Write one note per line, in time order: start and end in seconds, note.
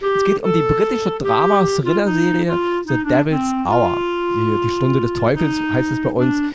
0.01 0.40 G4
0.40 1.22 A4
1.22 1.83 G4
1.83 2.03 F4
2.03 2.44 D#4
2.46 2.85 F4
2.85 3.04 D#4
3.04 3.24 D4
3.29 3.68 C4
3.68 5.31 F4
5.32 6.14 D#4
6.15 6.52 D4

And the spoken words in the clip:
Es geht um die britische Drama-Thriller-Serie The Devil's Hour die, die Stunde des Teufels heißt es bei uns.